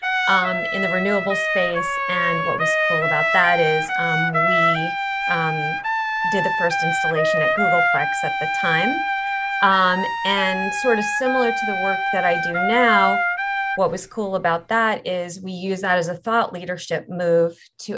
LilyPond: \new Staff \with { instrumentName = "trumpet" } { \time 4/4 \tempo 4 = 139 fis''4 e''2 dis''4 | cis''2 dis''4 e''4 | g''4 fis''4 e''4 g''4~ | g''4. a''2 g''8~ |
g''8 dis''4 f''4 g''4.~ | g''2~ g''8 ais''4. | gis''2 g''2~ | g''4 f''2 g''4 | }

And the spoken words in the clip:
um, in the renewable space. And what was cool about that is um, we um, did the first installation at Googleplex at the time. and sort of similar to the work that I do now, what was cool about that is we use that as a thought leadership move to